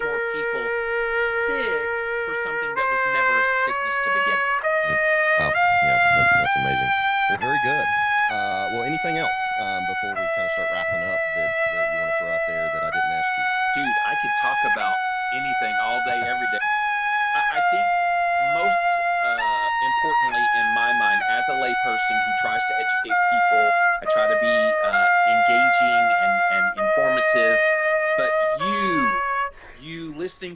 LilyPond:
\new Staff \with { instrumentName = "trumpet" } { \time 4/4 \tempo 4 = 65 ais'2. c''4 | cis''4 dis''4 f''4 g''4 | gis''4 fis''2 e''4~ | e''2 fis''4 gis''4 |
fis''2 gis''4 f''4~ | f''4 ais''4 gis''4 fis''4~ | fis''4 f''4 dis''4 f''4~ | f''4 dis''2 cis''4 | }